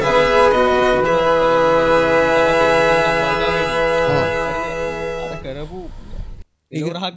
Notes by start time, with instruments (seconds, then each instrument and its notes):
0.00 bassoon B3, cello G#4, flute B4, violin E5
0.50 bassoon B2, cello F#4, violin D#5
1.02 bassoon E3, cello G#4, violin E5